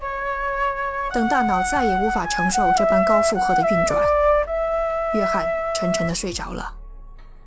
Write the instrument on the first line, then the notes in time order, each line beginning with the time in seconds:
flute
0.00 C#5
1.10 F#5
2.23 G#5
2.52 F#5
2.77 E5
3.34 F#5
3.62 E5
3.88 D5
4.46 E5